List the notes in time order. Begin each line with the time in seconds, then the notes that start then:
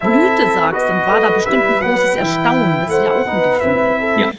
0.00 C4 E4 A4 E5
0.70 B3 F#4 B4 D#5
1.09 A3
1.45 G3 E4 E5
1.80 F#3 B3 F#5
2.16 E3 E4 G5
2.87 A3 C5 F#5
3.24 B3 D#4 B4
3.59 C4 E4 E5
3.99 A4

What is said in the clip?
Blüte sagst, dann war da bestimmt ein großes Erstaunen. Das ist ja auch ein Gefühl. Ja.